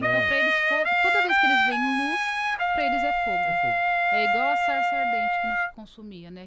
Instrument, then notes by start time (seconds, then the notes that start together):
trumpet
0.01 D#5
0.84 F5
1.28 G5
1.71 G#5
2.59 F5